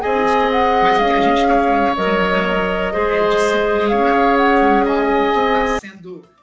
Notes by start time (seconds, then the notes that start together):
0.00 C4 G#4 D#5 G#5
0.51 F#5
0.98 C#4 F5
1.47 C#5
1.96 F#3 A#4 D#5
2.92 G#3 G#4 C5
3.87 C#4 C#5 F5
4.36 F#5
4.85 D#5 G#5
5.34 C4